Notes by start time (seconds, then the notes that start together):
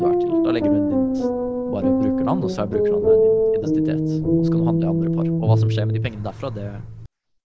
0.00 F4
0.28 E4
0.61 D4
0.91 C4
1.19 B3
1.82 C4
2.40 F#3
2.72 G#3
3.02 A3
3.62 D#3
4.24 E3
5.45 A2